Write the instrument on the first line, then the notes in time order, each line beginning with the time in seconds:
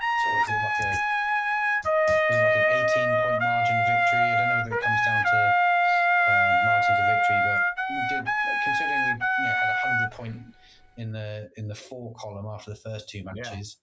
trumpet
0.00 A#5
0.47 G#5
1.84 D#5
3.40 F5
4.70 A#4
4.81 G#5
5.24 F5
7.76 F#5
8.25 G#5
9.20 F#5